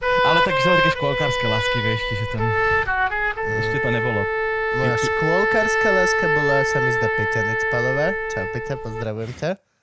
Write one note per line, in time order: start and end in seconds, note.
0.01 0.48 B4
0.48 0.95 C5
0.95 2.37 B4
2.38 2.86 A4
2.86 3.10 F#4
3.10 3.34 G#4
3.36 9.05 A4